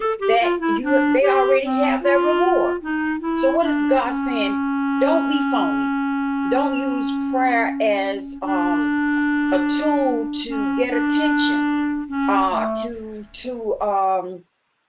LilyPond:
\new Staff \with { instrumentName = "clarinet" } { \time 4/4 \tempo 4 = 149 a'8 g'8 f'8 e'8 d'4 g'4 | c'4 f'2 dis'4 | e'4 d'4 cis'2~ | cis'1~ |
cis'1~ | cis'4 d'2.~ | d'2 cis'4 d'4~ | d'2 cis'4 a4 | }